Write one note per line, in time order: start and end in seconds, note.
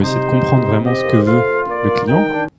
0.00 0.80 C3
0.00 0.85 D#4
0.00 0.84 G4
0.00 0.84 C5
0.80 1.01 C4
0.80 1.26 G4
0.80 1.66 C5
0.80 1.25 D#5
1.04 1.25 A#3
1.26 1.66 A3
1.26 2.08 F4
1.26 1.67 F5
1.66 2.08 A#3
1.66 2.49 A#4
1.66 2.07 D5
2.07 2.49 D#3
2.07 2.29 D#4
2.07 2.48 G5
2.32 2.49 D4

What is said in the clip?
essayer de comprendre vraiment ce que veut le client,